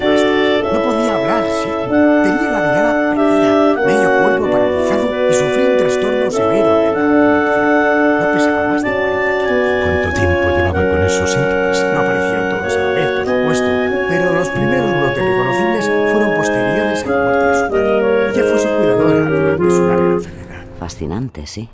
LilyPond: <<
  \new Staff \with { instrumentName = "clarinet" } { \time 4/4 \tempo 4 = 95 d''4 e''2 fis''4~ | fis''4 e''4 fis''4 d''4~ | d''2 e''4 fis''4~ | fis''2 a''4 gis''4~ |
gis''4 fis''2.~ | fis''4 gis''2. | ais''4 gis''2 f''4 | dis''8 cis''8 c''4 ais'4 gis'4 | }
  \new Staff \with { instrumentName = "clarinet" } { \time 4/4 a'1~ | a'4 g'4 fis'2 | b'2 a'2~ | a'2 d''2 |
cis''4 ais'2. | cis''4 dis''4 cis''2~ | cis''2 c''4 gis'4 | ais'4. gis'4 g'8 f'4 | }
  \new Staff \with { instrumentName = "horn" } { \time 4/4 fis'4 e'2 d'4~ | d'2 cis'4 d'8 e'8 | fis'2 e'4 d'4~ | d'2 fis'2 |
f'4 cis'2. | fis'2. f'4 | fis'8 f'8 dis'2 cis'4 | ais4 dis'4. cis'8 c'4 | }
  \new Staff \with { instrumentName = "tuba" } { \time 4/4 d'4 cis'2 d'4~ | d'2 ais4 b4~ | b2 cis'4 d'4~ | d'2 cis'4 b4 |
cis'4 fis2. | ais4 b4 cis'4 cis4 | fis4 gis2 cis'4 | g4 gis4 dis4 f4 | }
>>